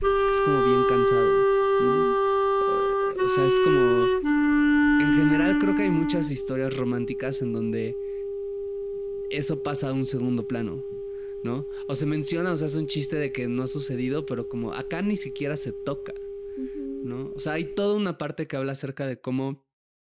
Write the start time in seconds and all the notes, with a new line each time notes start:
0.01 G4
3.15 F#4
4.21 D4
6.29 G4